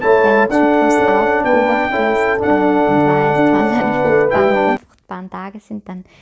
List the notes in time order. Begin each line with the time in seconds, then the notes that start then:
0.00 A3 E4 C#5 A5
0.49 D4 A4 F#5
0.99 C#4
1.44 B3 B4 G5
1.90 C#4 E4 A4
2.38 D4 F#5
2.44 D4
2.87 D3
3.35 D4
3.58 C#4
3.78 B3 B4
4.08 A3
4.29 G3 E4 G5
4.53 D4